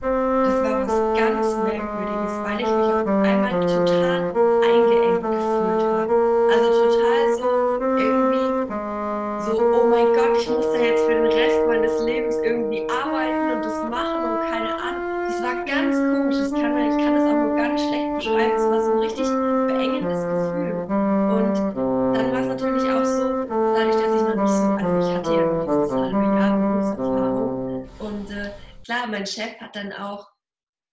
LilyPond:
\new Staff \with { instrumentName = "bassoon" } { \time 4/4 \tempo 4 = 69 c'4 a4 gis4 a8 g8 | f4 ais4 a4 ais4~ | ais8 b8 c'4 gis4 ais4 | dis2. dis'4 |
e'4 f'4 cis'4 d'4~ | d'4 a4 c'4 f4 | g4 c4 c'4 a4 | g8 f8 e8 d16 c16 g4 c4 | }